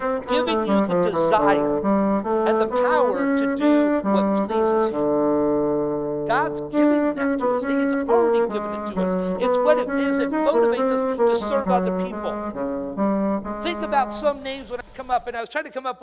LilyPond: \new Staff \with { instrumentName = "bassoon" } { \time 4/4 \tempo 4 = 134 c'8 b8 a8 g8 f8 e8 d4 | g4 a4 b4 cis'4 | d'4 g4 a4 d4~ | d2. d'4 |
cis'8 b8 cis'4 ais4 gis4 | fis4 b4 cis'4 dis'8 ais8 | c'4 ais8 gis8 fis4 gis4 | cis4 g4 gis2 | }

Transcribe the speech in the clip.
giving you the desire and the power to do what pleases Him. God's giving that to us. He has already given it to us. It's what it is that motivates us to serve other people. Think about some names when I come up, and I was trying to come up